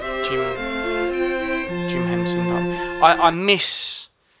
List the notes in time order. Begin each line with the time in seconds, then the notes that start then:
0.00 C4 G4 C5 E5
0.27 A#3
0.55 A3 C4 F5
0.83 F4
1.08 C4 G5
1.39 E4
1.68 F3 F4 A5
2.75 F4
3.07 E4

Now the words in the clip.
Jim, Jim Henson. Dark- I I miss